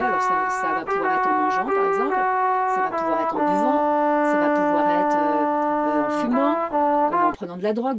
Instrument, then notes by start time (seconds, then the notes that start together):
trombone
0.00 F#4
0.87 G4
1.03 F#4
1.67 G4
2.09 F#4
2.91 E4
3.37 D4
6.32 E4
6.71 D4
7.11 F4